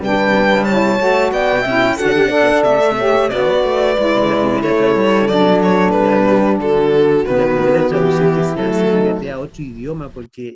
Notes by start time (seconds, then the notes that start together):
0.00 G3 D4 B4 G5
0.64 E4 C#5 A5
0.98 A3 F#4
1.31 B3 D5 G5
1.61 C#4 E4 E5
1.96 D4 F#4 A4 F#5
2.14 G4
2.28 A4 D5
2.63 A3 E5
2.97 G4 C#5
3.29 B3 F#4 B4 D5
3.63 A3
3.96 G#3 E4
4.62 A3 A4 C#5
4.95 G3
5.27 F#3 D4 D5
5.62 C#5
5.90 G3 B4
6.27 G4
6.59 D3 F#4 A4
7.24 D#3 B3 B4
7.90 E3 G4
8.21 E4
8.56 F#3 A3 A4
8.89 D#4